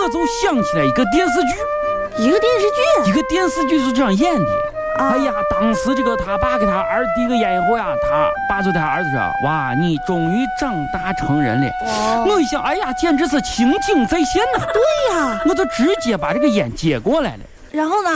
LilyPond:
\new Staff \with { instrumentName = "flute" } { \time 4/4 \tempo 4 = 115 ais'4 d''4 f''4 d''4 | dis''4 d''4 c''2 | d''4 dis''4 d''4 c''4 | d''4 e''4 f''4 d''4 |
g''2. fis''4~ | fis''1~ | fis''2 g''4 fis''4 | e''2. d''4 | }